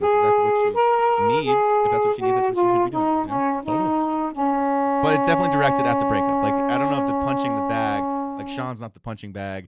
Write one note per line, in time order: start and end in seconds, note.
0.00 0.73 G#4
0.73 1.43 A#4
1.43 2.15 G#4
2.17 2.52 F#4
2.52 2.88 F4
2.90 3.26 D#4
3.26 3.62 C#4
3.63 4.31 D#4
4.31 8.65 C#4